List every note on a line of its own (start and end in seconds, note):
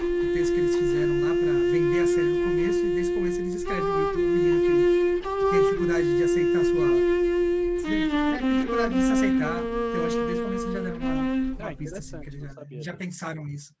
0.00 3.66 F4
3.66 4.15 G4
4.15 5.20 F4
5.23 5.76 G4
5.77 7.84 F4
7.84 8.10 D#4
8.10 8.36 D4
8.40 8.66 C4
8.67 8.91 A#3
8.91 9.42 C4
9.42 11.00 A#3
11.00 11.53 C4